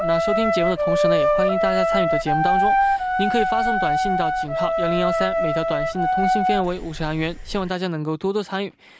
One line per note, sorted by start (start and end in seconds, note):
0.00 0.74 E5
0.76 1.48 D5
1.48 2.22 E5
2.25 2.97 G5
2.97 4.45 F#5
4.47 5.92 E5
5.92 6.66 F#5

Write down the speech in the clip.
那收听节目的同时呢，也欢迎大家参与到节目当中。您可以发送短信到井号幺零幺三，每条短信的通信费用为五十韩元。希望大家能够多多参与。